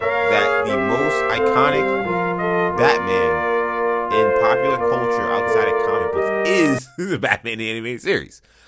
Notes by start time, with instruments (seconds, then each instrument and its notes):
0.00 tuba A#3, trombone A#4, horn C#5, trumpet F5
0.36 trombone G#4
0.66 tuba C4, trombone G4, horn C5, trumpet E5
1.03 tuba A#3
1.34 tuba A3, trombone C4, trumpet F5
1.72 tuba G3
2.04 tuba F3, trombone F4, horn A#4
2.37 horn A4, trumpet D#5
2.71 tuba A#3, horn A#4, trumpet D5
4.10 tuba A3, trumpet C5, horn C5
4.76 tuba A#3, horn A#4, trumpet D5
5.46 tuba A3
6.11 tuba G3, trombone G4, trumpet D#5